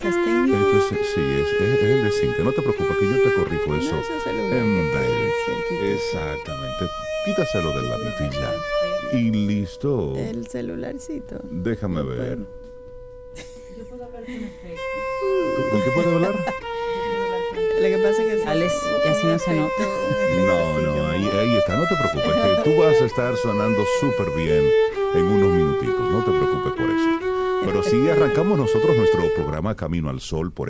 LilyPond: \new Staff \with { instrumentName = "violin" } { \time 4/4 \tempo 4 = 65 f'8 g'8 gis'2 g'8. gis'16 | ais'2. dis''4~ | dis''4 d''4 b'2~ | b'1 |
c''2 ais'4 a'4 | d''4 c''2 d''8 e''8 | d''8 a'8 b'4. a'8 g'4 | fis'4 e'8 fis'8 gis'4 a'4 | }